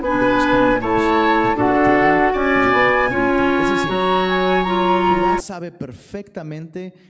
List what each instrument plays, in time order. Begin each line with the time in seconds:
0.00 bassoon B3, oboe B4, flute G#5
0.07 clarinet D4
0.80 bassoon A3, clarinet E4, oboe C#5, flute A5
1.54 bassoon D4, clarinet F#4, oboe A4, flute F#5
2.32 bassoon C#4, oboe D5, flute G#5
2.72 bassoon B3
3.10 bassoon C#4, clarinet F4, oboe C#5
3.86 bassoon F#3, clarinet F#4, flute A#5
4.28 flute G#5
4.63 clarinet F4, flute A#5